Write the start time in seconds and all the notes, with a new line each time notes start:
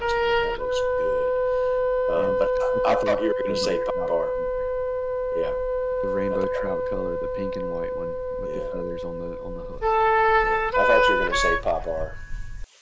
0.00 A#4
0.58 B4
9.81 A4
10.73 B4
11.30 C#5